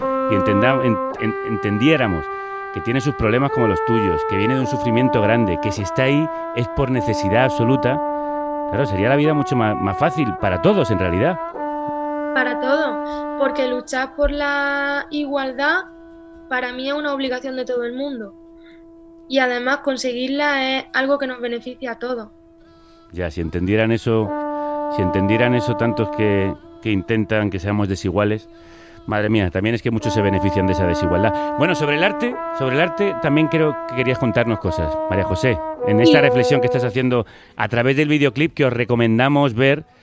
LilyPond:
\new Staff \with { instrumentName = "trombone" } { \time 4/4 \tempo 4 = 52 c'4 g'2 a'4 | d'4 e'4 d'2 | fis'4 e'4 d'2 | e'1~ |
e'1~ | e'4 d'2 e'4~ | e'2 d'2 | e'2 dis'4 b4 | }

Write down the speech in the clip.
y entendiéramos que tiene sus problemas como los tuyos, que viene de un sufrimiento grande, que si está ahí es por necesidad absoluta, claro, sería la vida mucho más, más fácil para todos en realidad. Para todo, porque luchar por la igualdad para mí es una obligación de todo el mundo. Y además conseguirla es algo que nos beneficia a todos. Ya, si entendieran eso, si entendieran eso tantos que, que intentan que seamos desiguales, madre mía, también es que muchos se benefician de esa desigualdad. Bueno, sobre el arte, sobre el arte también creo que querías contarnos cosas, María José, en esta Sí. reflexión que estás haciendo a través del videoclip que os recomendamos ver